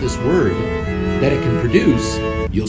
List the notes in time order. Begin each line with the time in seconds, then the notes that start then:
0.00 G#3 B3 B4 E5
0.45 A4
0.84 F#3 E4 G#4
1.29 E3
1.66 A3 A4 C#5